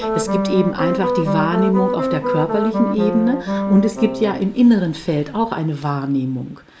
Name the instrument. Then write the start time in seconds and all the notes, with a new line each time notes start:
bassoon
0.00 A3
0.25 G3
0.77 C4
1.00 B3
1.24 G3
1.50 A3
1.72 B3
1.96 C4
2.21 B3
2.47 A3
2.72 G3
2.96 F3
3.45 G3
3.94 C3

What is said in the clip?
Es gibt eben einfach die Wahrnehmung auf der körperlichen Ebene und es gibt ja im inneren Feld auch eine Wahrnehmung.